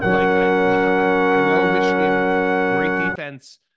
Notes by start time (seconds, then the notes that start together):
0.00 F#3 C#4 A#4 F#5